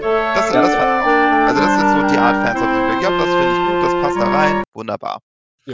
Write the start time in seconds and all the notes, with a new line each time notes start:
0.00 A3 A4 C#5 E5
0.51 D4 D5 F#5
0.79 C4
1.02 A#3 D4 G5
1.29 A3
1.54 G3 C5 A5
1.78 A#4
2.01 G5
2.51 C4 E4 C5
3.03 F3 F4 A5
4.13 G3 C#5 A#5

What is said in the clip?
Das, Ja, das ja. fand ich auch schön. Also das ist so die Art Fanservice, wo ich denke, ja, das finde ich gut, das passt da rein, wunderbar.